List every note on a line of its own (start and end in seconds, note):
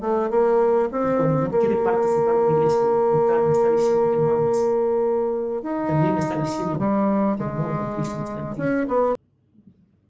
0.00 0.29 A3
0.30 0.89 A#3
0.91 1.50 C4
1.51 5.62 A#3
5.62 6.78 D#4
6.78 7.37 G3
7.38 8.56 G#3
8.57 8.86 C#4
8.87 9.15 B3